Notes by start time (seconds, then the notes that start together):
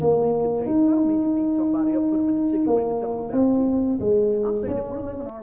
0.00 A#3
0.65 D#4
2.66 A#3
3.32 C4
3.99 G#3
4.67 C#4